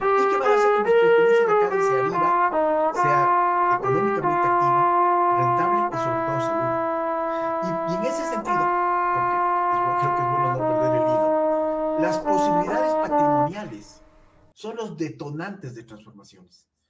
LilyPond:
\new Staff \with { instrumentName = "trombone" } { \time 4/4 \tempo 4 = 142 g'4 gis'4 ais'4. gis'8 | g'4 f'4 dis'4 f'4~ | f'4 g'4 f'2~ | f'2 e'2~ |
e'1 | f'1~ | f'4 dis'2.~ | dis'4 d'4 dis'4 d'4 | }